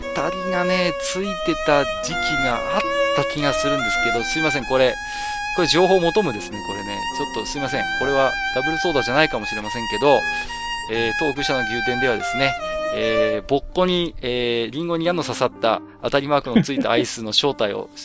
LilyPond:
\new Staff \with { instrumentName = "violin" } { \time 4/4 \tempo 4 = 143 cis''2. dis''4~ | dis''4 f''4 cis''2 | dis''4 f''4 g''4 gis''4~ | gis''2.~ gis''8 ais''8~ |
ais''2 g''2~ | g''2~ g''8 gis''8 ais''4 | gis''4 ais''4 gis''4 g''4~ | g''4 f''4 dis''4 d''4 | }